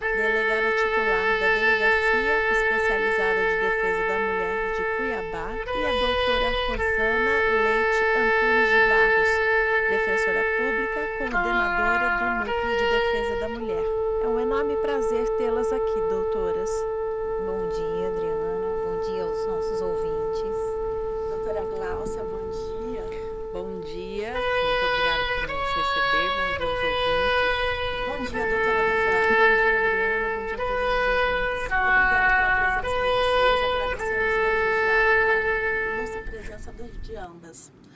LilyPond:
\new Staff \with { instrumentName = "oboe" } { \time 4/4 \tempo 4 = 53 a'1~ | a'4 b'4 a'2~ | a'2 f'4 ais'4 | a'1~ |
a'1~ | a'4. b'4 cis''4 b'8~ | b'4 a'2 b'4 | fis'4 b'4 a'2 | }